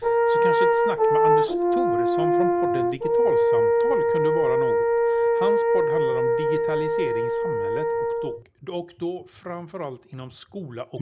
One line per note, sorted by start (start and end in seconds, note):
0.01 0.98 A#4
0.98 1.47 A4
1.49 2.98 F4
3.00 8.42 A#4